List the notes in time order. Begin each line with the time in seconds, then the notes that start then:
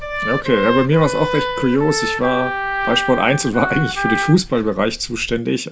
0.00 D5
0.44 C5
0.91 B4
1.79 A4
2.22 G4
3.53 F#4
3.94 G4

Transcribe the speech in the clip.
Okay, ja, bei mir war es auch recht kurios. Ich war bei Sport 1 und war eigentlich für den Fußballbereich zuständig.